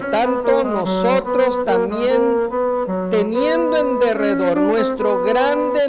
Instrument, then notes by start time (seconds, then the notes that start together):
bassoon
0.00 C#4
0.23 B3
0.43 A#3
0.63 G#3
0.84 F#3
1.23 B3
1.67 A#3
1.89 G#3
2.08 A#3
2.49 B3
2.86 F#3
3.33 B3
4.13 C#4
4.53 D4
4.76 C4
4.97 B3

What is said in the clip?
tanto, nosotros también teniendo en derredor nuestro grande